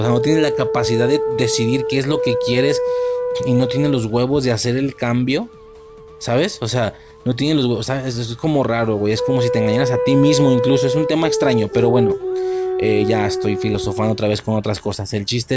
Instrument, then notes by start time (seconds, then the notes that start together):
horn
0.00 A4
2.07 B4
4.07 A4
9.15 B4
11.19 A4
11.71 G4
12.19 F#4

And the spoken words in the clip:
sea, no tienes la capacidad de decidir qué es lo que quieres y no tienes los huevos de hacer el cambio, ¿sabes? O sea, no tienes los huevos. Es como raro, güey. Es como si te engañaras a ti mismo, incluso. Es un tema extraño, pero bueno, eh, ya estoy filosofando otra vez con otras cosas. El chiste